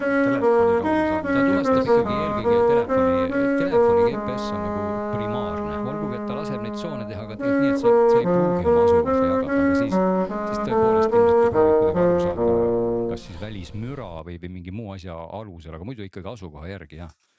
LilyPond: \new Staff \with { instrumentName = "bassoon" } { \time 4/4 \tempo 4 = 146 cis'4 ais4 dis'4 cis'4 | c'8 ais8 gis4 ais4 c'4 | cis'4 ais4 gis2~ | gis1~ |
gis2 cis'4 ais4 | f4 ais4 c'4 cis'4 | fis4 gis4 a4 ais4 | dis4 f4 ais,2 | }